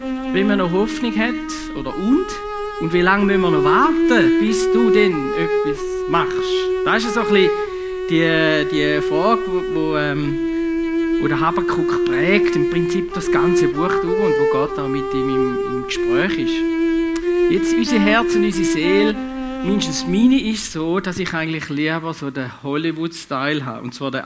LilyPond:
\new Staff \with { instrumentName = "viola" } { \time 4/4 \tempo 4 = 94 c'4 dis'2 gis'4~ | gis'4 fis'4 e'4 fis'4 | gis'4 fis'2 gis'4 | fis'1 |
e'2 f'2~ | f'8 g'16 f'8. g'8 a'4 g'4~ | g'4 f'8 e'4. f'8 e'8 | d'8 f'8 e'8 d'8 c'2 | }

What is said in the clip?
wenn man noch Hoffnung hat, oder und, und wie lange müssen wir noch warten, bis du denn etwas machst? Das ist so ein bisschen die, die Frage, ähm, wo der Habakuk prägt im Prinzip das ganze Buch durch und wo Gott auch mit ihm im, im Gespräch ist. Jetzt unser Herz und unsere Seele, mindestens meine ist so, dass ich eigentlich lieber so den Hollywood-Style habe, und zwar den